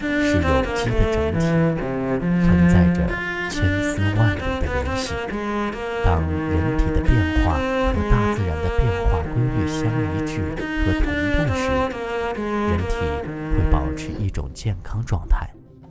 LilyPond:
\new Staff \with { instrumentName = "cello" } { \time 4/4 \tempo 4 = 136 d'4 c'8 ais8 a4 e4 | c4 f2 f'4 | d'4 dis'8 d'8 c'8 b8 c'8 ais8 | gis4 ais4 dis2 |
dis'4 c'4 gis4 ais4~ | ais4 dis2. | dis'4 d'4 c'4 ais4 | gis4 ais4 dis2 | }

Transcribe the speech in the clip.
是有机的整体，存在着千丝万缕的联系。当人体的变化和大自然的变化规律相一致和同步时，人体会保持一种健康状态，